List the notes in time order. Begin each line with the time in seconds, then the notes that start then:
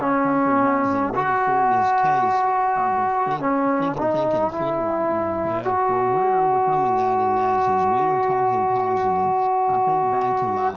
0.00 C#4
1.14 F#4
3.40 C#4
3.98 D#4
4.52 E4
5.64 F#4